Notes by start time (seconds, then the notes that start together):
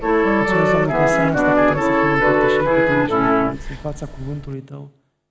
0.00 A3 E4 A4 C#5
0.23 G3
0.42 F#3 F#4 D5
0.87 E3 B3 G#4 E5
1.11 C#4
1.33 B2 D4 F#4 D5
1.56 G#4
1.73 C#3 E4 A4 C#5
2.19 D3 F#4 B4
2.63 E3 E4 G#4
2.87 D4
3.07 A2 C#4 E4 A4